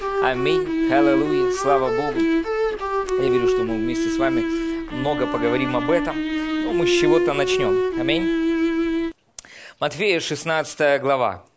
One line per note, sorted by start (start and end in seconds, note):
0.00 0.30 G4
0.34 0.65 F#4
0.66 1.25 E4
1.25 1.54 F#4
1.54 1.84 G4
1.85 2.15 A4
2.15 2.44 E4
2.44 2.74 A4
2.79 3.06 G4
3.06 3.66 F#4
3.66 4.87 E4
4.90 6.09 D4
6.09 6.69 D#4
6.69 7.29 F4
7.33 7.91 F#4
7.91 9.12 E4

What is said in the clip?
Аминь. Аллилуйя. Слава Богу. Я верю, что мы вместе с вами много поговорим об этом. Но мы с чего-то начнем. Аминь. Матфея 16 глава.